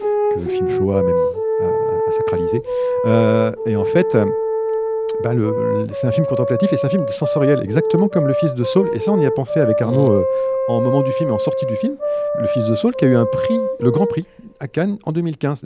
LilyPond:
\new Staff \with { instrumentName = "horn" } { \time 4/4 \tempo 4 = 135 gis'4 fis'4 b'4 a'4~ | a'2 b'2 | a'1~ | a'16 b'4 cis''2~ cis''8.~ |
cis''16 d''4 a'4 d''4 c''8 ais'16~ | ais'16 a'4 d''4 c''4.~ c''16~ | c''2. d''4~ | d''4 c''2 ais'4 | }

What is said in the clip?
que le film Shoah même a, a- a sacralisé. Euh, et en fait, le- le- c'est un film contemplatif et c'est un film sensoriel, exactement comme Le Fils de Saul. Et ça, on y a pensé avec Arnaud euh, en moment du film et en sortie du film. Le Fils de Saul qui a eu un prix, le Grand Prix à Cannes en 2015.